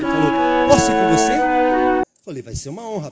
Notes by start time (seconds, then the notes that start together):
0.00 C#4 E4 C#5 G#5
0.36 B3
0.69 A3 F#5
1.36 B3 D#4 B4
1.72 F#4